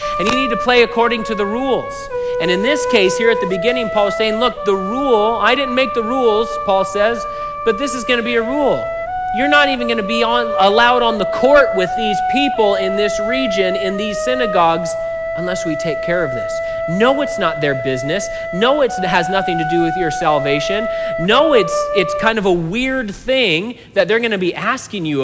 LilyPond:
\new Staff \with { instrumentName = "flute" } { \time 4/4 \tempo 4 = 86 d''4 cis''2 b'4~ | b'4 e''4. d''4.~ | d''1 | e''4 fis''4 d''2 |
e''4 fis''4 e''2 | dis''4 e''2.~ | e''2. fis''4~ | fis''4 e''4. d''4. | }